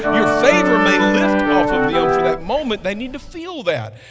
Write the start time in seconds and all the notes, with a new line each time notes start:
0.00 D3 A3 F#4 D5
0.46 F#3 D4 A4
0.97 G3 B4
1.20 G4
1.45 D3 A4
1.67 C4 F#4
1.90 E3 B3 E4 G4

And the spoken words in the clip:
Your favor may lift off of them for that moment. They need to feel that.